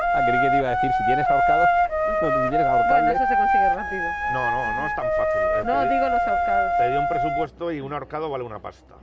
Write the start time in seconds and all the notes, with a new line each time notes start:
0.00 F5
0.65 F#5
1.25 F5
1.88 D#5
2.51 F5
3.13 G5
3.76 G#5
5.00 D#5
5.63 F5